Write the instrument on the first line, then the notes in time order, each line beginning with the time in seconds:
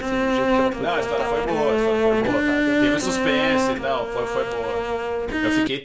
cello
0.00 C4
0.72 A#3
1.48 A3
2.26 D4
3.00 C4
3.76 A#3
5.31 D#4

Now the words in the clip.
assim, o jeito que ela foi Não, a contada. história foi boa, a história foi, Foi boa. contada Teve muito- suspense, não, foi, foi boa. Eu fiquei